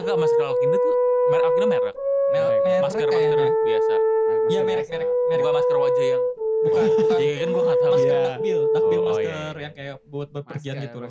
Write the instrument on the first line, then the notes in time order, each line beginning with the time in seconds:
horn
0.00 A#4
0.45 B4
1.95 C#5
2.91 A4
4.89 B4
6.37 A4
7.36 B4
8.36 A4